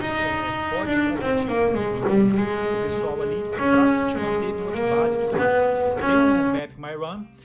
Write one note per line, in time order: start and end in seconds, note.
0.00 0.86 D#4
0.86 1.16 D4
1.21 1.48 C4
1.48 1.74 A#3
1.74 2.04 G#3
2.08 2.37 G3
2.37 3.57 G#3
3.58 4.15 C#4
4.15 4.74 G#3
4.74 5.34 A#3
5.38 5.98 B3
6.01 6.59 C#4